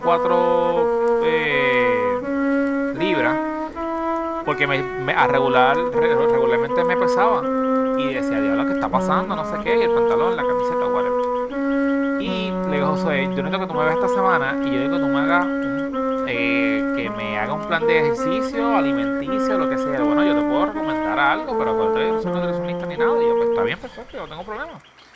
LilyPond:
\new Staff \with { instrumentName = "bassoon" } { \time 4/4 \tempo 4 = 81 b4 ais4 b4 cis'4 | dis'4 e'4 fis'4 b4 | ais4 b4 c'4 cis'4 | fis8 gis8 ais4 b4. cis'8~ |
cis'8 fis2 b4 cis'8~ | cis'4. c'8 cis'4 gis4 | ais8 c'8 cis'4 c'4 d'4 | dis'4 a4 f4 ais4 | }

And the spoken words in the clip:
4 eh, libras porque me, a regular re- regularmente me pesaba y decía diablo qué está pasando no sé qué y el pantalón la camiseta whatever y le digo Josué yo necesito que tú me veas esta semana y yo digo que tú me hagas un eh, que me haga un plan de ejercicio alimenticio lo que sea bueno yo te puedo recomendar algo pero acuérdate yo no soy nutricionista ni nada y yo pues está bien perfecto yo no tengo problema